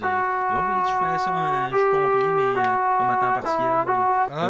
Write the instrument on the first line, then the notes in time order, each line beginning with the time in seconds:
trombone
0.02 F#4
1.71 G4
2.55 F#4
3.44 E4
3.86 F#4